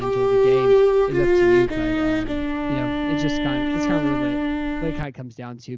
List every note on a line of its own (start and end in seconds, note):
0.00 1.11 G4
1.12 1.67 F4
1.69 2.25 D#4
2.27 5.03 D4